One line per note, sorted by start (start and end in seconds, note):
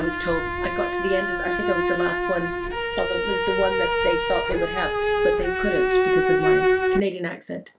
0.00 2.71 F4
2.71 4.53 A#4
4.54 5.43 G#4
5.43 7.00 F#4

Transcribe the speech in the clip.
was told I got to the end. of I think I was the last one on the the one that they thought they would have, but they couldn't because of my Canadian accent.